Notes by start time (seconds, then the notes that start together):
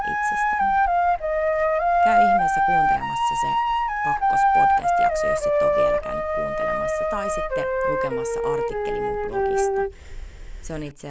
0.00 G#5
0.59 G5
0.87 F5
1.20 D#5
1.79 F5
2.38 G5
3.00 A#5
3.88 G#5
4.20 G5
4.82 F5
5.09 D#5
5.40 D5
6.01 D#5
7.50 C5
8.09 A#4
8.69 G#4
9.31 G4